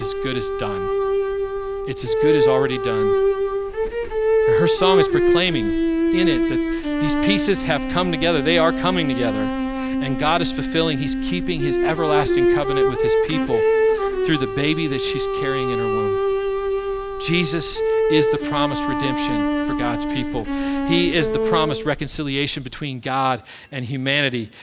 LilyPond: \new Staff \with { instrumentName = "viola" } { \time 4/4 \tempo 4 = 88 g'2. a'4 | g'4. a'16 ais'16 a'4 g'8 f'8 | e'2 d'4 c'4~ | c'1~ |
c'4 f'8 g'8 f'8 g'8 a'8 c'16 a'16~ | a'8 g'16 fis'16 g'2.~ | g'2 a'4 d'4~ | d'2 cis'4 a4 | }